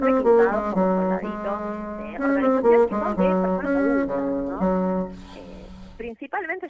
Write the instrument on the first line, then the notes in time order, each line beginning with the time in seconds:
bassoon
0.00 C4
0.23 A#3
0.50 G#3
0.74 F#3
1.21 G#3
2.17 C#4
2.40 C4
2.62 A#3
2.91 G#3
3.16 F#3
3.62 C#4
4.06 C#3
4.59 F#3